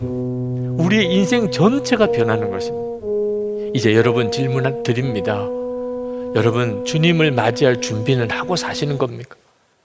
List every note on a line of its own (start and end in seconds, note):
0.00 0.98 B2
1.00 2.00 B3
2.02 3.00 A#3
3.00 4.00 G#3
4.00 5.00 A#3
5.02 8.99 B3